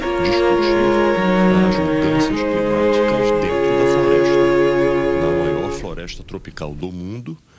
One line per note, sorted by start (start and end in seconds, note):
0.00 0.57 A#3
0.00 1.18 F4
0.00 2.31 A#4
0.00 2.31 C#5
0.57 1.14 G#3
1.16 1.74 F#3
1.16 3.50 D#4
1.77 2.30 D#3
2.30 3.46 G#3
2.30 5.77 G#4
2.30 3.48 C5
3.48 5.80 C#3
3.48 5.81 F4
3.48 5.79 C#5